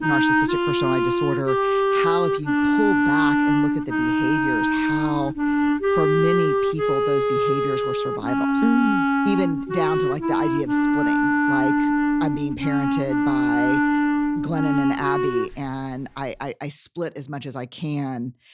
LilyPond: \new Staff \with { instrumentName = "clarinet" } { \time 4/4 \tempo 4 = 124 dis'4 f'2 g'4~ | g'4 d'2. | dis'2. d'4 | g'2 gis'2~ |
gis'4 cis'2. | fis'4 e'4 d'2~ | d'2 cis'4 d'4~ | d'2 cis'4 fis'4 | }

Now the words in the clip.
narcissistic personality disorder how if you pull back and look at the behaviors how for many people those behaviors were survival Mm. even down to like the idea of splitting like i'm being parented by glennon and abby and I, I i split as much as i can